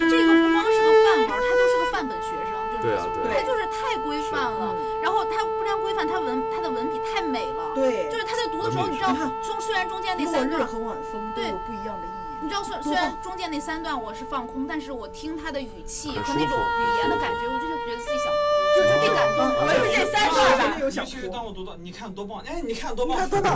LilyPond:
\new Staff \with { instrumentName = "violin" } { \time 4/4 \tempo 4 = 93 e'4 a'4 b'4 a'4~ | a'1~ | a'1~ | a'1~ |
a'1~ | a'1~ | a'4 ais'2. | d''2.~ d''8 c''8 | }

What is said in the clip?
这个不光是个范文，他都是个范本学生，就是他就是太规范了。嗯。然后他不但规范，他文他的文笔太美了。对。就是他在读的时候，你知道你看，中虽然中间那三段，和晚风都对。有不一样的意义。你知道虽多虽然中间那三段我是放空，但是我听他的语气和那种语言的感觉，我就觉得自己想哭，就就被感动。我就是这三段吧，其是，当我读到，你看多棒，哎，你看多棒，看多棒。